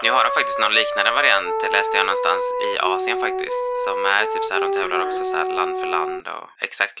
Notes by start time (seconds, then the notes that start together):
0.00 C#5
0.72 D5
1.41 A4
2.08 B4
2.78 F#4
3.45 B4
4.17 A4
4.50 G4
4.85 F#4